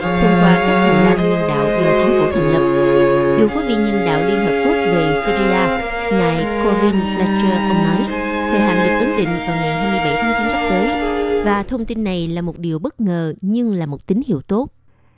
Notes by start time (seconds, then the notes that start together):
0.00 F3 G#4 C#5 F5
0.59 F#3
1.16 G#3 C5 D#5
1.75 F#4
2.30 C#3 F4 G#4 C#5
3.47 C#4 G#4 C#5 F5
5.24 C4
5.77 A#3 A#4
6.39 G#3
6.91 G3 D#4 A#5
8.06 G#3 C5 G#5
9.23 A#3 A#4 F5
10.41 D4
10.99 G#4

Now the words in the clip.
thông qua các hành lang nhân đạo do chính phủ thành lập. Điều phối viên nhân đạo Liên Hợp Quốc về Syria, ngài Corinne Fletcher, ông nói, Thời hạn được ấn định vào ngày 27 tháng 9 sắp tới và thông tin này là một điều bất ngờ nhưng là một tín hiệu tốt.